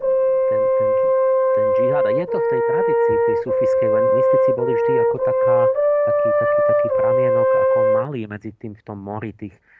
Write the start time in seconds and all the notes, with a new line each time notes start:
0.00 C5
2.28 A#4
3.47 C5
4.58 A#4
5.18 C5
5.74 D5
6.89 C5